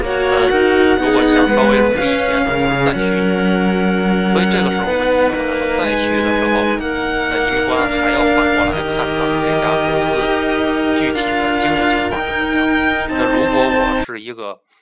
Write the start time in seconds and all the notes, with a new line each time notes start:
0.00 A#3 F#4 C#5 F#5
0.50 D#4 A#4
0.97 B3 D#4 G#4
1.46 G#3 B4
1.95 C#4 F5
2.46 C#3 A#4
2.67 G#4
2.93 F#3 A#4 F#5
4.84 B3 D#4 B4
5.34 A#3
5.82 G#3 G#5
6.78 A#3 A#4 F#5
7.75 D4 F5
8.72 D#3 G4 D#5
10.18 D#4
11.13 D4 F4 F5
12.10 D#4 G5
13.07 C4 C5 A5